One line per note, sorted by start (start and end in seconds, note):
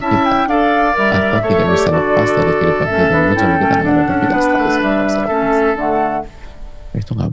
0.00 0.46 C#4
0.00 0.48 E4
0.00 0.48 E5
0.00 0.24 A5
0.24 0.48 G5
0.46 0.94 D4
0.46 0.93 A4
0.46 1.42 D5
0.46 0.96 F5
0.93 1.42 G3
0.93 1.41 A#4
0.93 1.67 E5
1.42 1.90 A3
1.42 1.67 A4
1.42 1.90 C#5
1.67 1.90 G4
1.67 2.85 D5
1.90 2.87 D3
1.90 2.86 F#4
1.90 4.31 A4
2.85 3.11 A3
2.85 3.10 C#4
2.85 3.33 E5
3.10 3.35 B3
3.10 3.33 D4
3.33 3.59 C#4
3.33 3.57 E4
3.33 3.83 G5
3.59 3.82 A3
3.59 3.83 C#4
3.82 4.06 D4
3.82 5.29 D4
3.82 4.80 F#5
4.07 4.30 C#4
4.32 4.56 B3
4.32 5.26 B4
4.58 4.82 A3
4.81 5.29 G3
4.81 5.77 E5
5.26 5.75 A3
5.26 5.76 C#4
5.26 6.23 A4
5.75 6.23 D3
5.75 6.24 A3
5.75 6.26 F#5